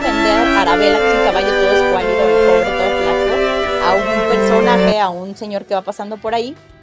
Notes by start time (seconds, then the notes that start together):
0.00 C#4 E4 E5 A5
0.35 G5
0.63 D4 A4 D5 F5
0.98 C4
1.31 B3 G4 G5
1.97 A3 A4 C5 F5
2.62 B3 G4 D5
3.29 C4 E5
3.65 B3
3.96 A3 A4 C5
4.31 G3
4.61 F#3 D5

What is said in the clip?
vender Arabella, que es un caballo todo escuálido, el pobre, todo flaco, a un personaje, a un señor que va pasando por ahí